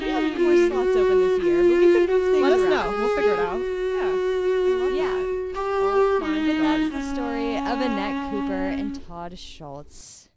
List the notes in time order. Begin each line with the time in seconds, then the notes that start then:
0.00 D#4
0.36 F4
0.71 F#4
1.41 F4
2.08 F#4
2.80 G#4
3.46 F#4
5.55 G4
6.21 D#4
6.90 C#4